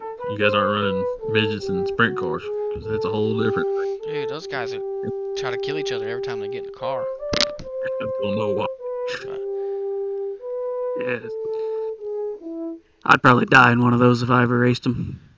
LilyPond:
\new Staff \with { instrumentName = "horn" } { \time 4/4 \tempo 4 = 150 a'8 b'8 c''4 b'4 a'4 | g'4 fis'4 gis'4 a'4 | g'2 a'4 g'4~ | g'1~ |
g'4 c''4 d''4 c''4~ | c''2 b'4 g'4~ | g'2 b'2 | a'2 gis'4 e'4 | }